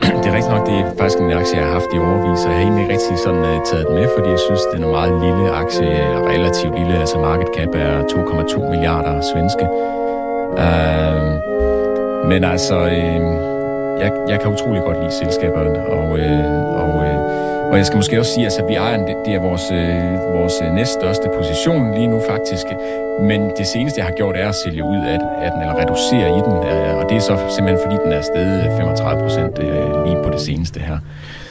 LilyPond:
<<
  \new Staff \with { instrumentName = "flute" } { \time 4/4 \tempo 4 = 63 f'4 c''2 cis''4 | dis''4 cis''4 c''4 cis''4 | dis''4 f''2 dis''4~ | dis''4 e''2.~ |
e''4 fis''2 e''4~ | e''1~ | e''2 fis''2 | e''2. d''4 | }
  \new Staff \with { instrumentName = "horn" } { \time 4/4 c'4 f'4 a'4 ais'4 | c''4 ais'4 a'4 ais'4 | gis'2 ais'2 | gis'1 |
a'1~ | a'1~ | a'2. b'4~ | b'4 a'4. g'8 fis'4 | }
  \new Staff \with { instrumentName = "horn" } { \time 4/4 a4 c'4 f'2 | fis'4 f'2. | dis'4 cis'2. | c'4 cis'2.~ |
cis'4 d'2 cis'4~ | cis'1~ | cis'2 d'2~ | d'2 cis'4 a4 | }
  \new Staff \with { instrumentName = "tuba" } { \time 4/4 f4 a4 f4 ais4 | a4 ais4 f4 ais4 | c'4 cis'4 ais4 fis4 | gis4 cis2 cis'4 |
a4 d8 e8 fis8 d8 a4~ | a1~ | a2 d'8 cis'8 b8 a8 | g4 a4 a,4 d4 | }
>>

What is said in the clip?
det er rigtigt nok. Det er faktisk en aktie, jeg har haft i overvis, og jeg har egentlig ikke rigtig sådan uh, taget den med, fordi jeg synes, den er meget lille aktie, eller relativt lille. Altså market cap er 2,2 milliarder svenske. Uh, men altså, uh, jeg, jeg kan utrolig godt lide selskabet, og, uh, og uh, og jeg skal måske også sige, at altså, vi ejer, det er vores, øh, vores øh, næststørste position lige nu faktisk. Men det seneste, jeg har gjort, er at sælge ud af, af den, eller reducere i den. Øh, og det er så simpelthen, fordi den er steget 35 procent øh, lige på det seneste her